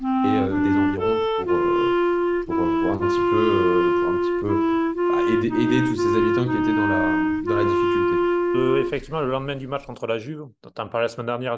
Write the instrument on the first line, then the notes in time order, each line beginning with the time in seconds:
clarinet
0.00 C4
0.48 D4
0.96 A4
1.45 F4
2.46 E4
2.98 F4
4.44 E4
4.94 F4
5.47 D#4
5.94 F4
6.43 D#4
7.43 F4